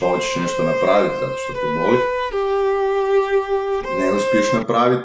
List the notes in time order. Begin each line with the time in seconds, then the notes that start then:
0.00 C5
1.54 B4
2.31 G4
3.84 C5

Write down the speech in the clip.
pa hoćeš nešto napraviti zato što te boli, ne uspiješ napraviti,